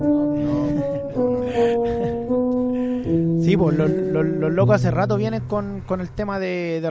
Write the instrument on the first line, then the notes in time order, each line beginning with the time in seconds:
tuba
0.00 D4
0.76 C#4
1.15 B3
1.53 A#3
2.28 B3
3.05 E3
3.82 F#3
4.59 B2